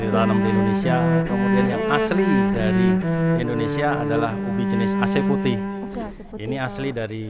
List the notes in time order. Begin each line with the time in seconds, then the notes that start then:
0.00 G3
0.82 E3
1.28 G3
1.70 A3
2.10 G3
2.58 F#3
3.02 E3
3.42 D3
4.28 G3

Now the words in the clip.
ditanam di Indonesia, kemudian yang asli dari Indonesia adalah ubi jenis Aceh putih. Oke, seperti Ini itu. asli dari